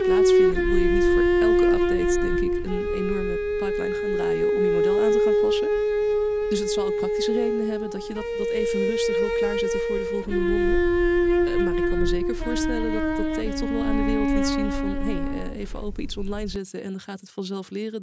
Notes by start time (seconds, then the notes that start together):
0.00 F#4
0.53 F4
2.66 G#4
8.15 A#4
10.29 F4
12.39 D#4
13.44 C#4